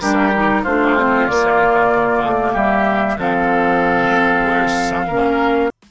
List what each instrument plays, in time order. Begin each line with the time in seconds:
0.00 bassoon G3, clarinet D4, oboe G4, flute A#4
0.33 clarinet D#4
0.62 bassoon A3, clarinet D4, oboe F4, flute C5
0.97 clarinet C4
1.26 clarinet A#3, bassoon A#3, flute D5
2.23 bassoon A3
2.52 bassoon G3, oboe G4, flute E5
3.17 bassoon F3, clarinet C4, oboe A4, flute F5
5.06 bassoon A#3, clarinet C#4, oboe A#4